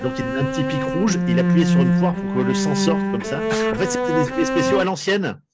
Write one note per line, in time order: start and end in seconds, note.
0.00 1.07 C4
1.07 2.13 F3
2.13 3.20 G3
3.22 3.75 A3
3.75 4.29 B3
4.29 4.83 C4